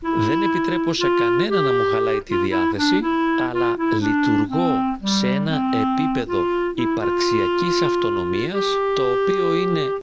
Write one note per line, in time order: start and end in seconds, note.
0.02 0.97 E4
0.97 1.47 F4
1.47 2.22 G4
2.29 2.49 F4
2.49 2.74 E4
2.75 3.00 D4
3.00 3.50 E4
3.51 3.76 F4
3.76 4.00 E4
4.00 4.47 D4
4.47 4.97 C4
5.00 5.48 G3
5.48 6.23 C4
6.26 6.74 F4
6.74 6.99 E4
6.99 8.49 F4
8.51 10.01 G4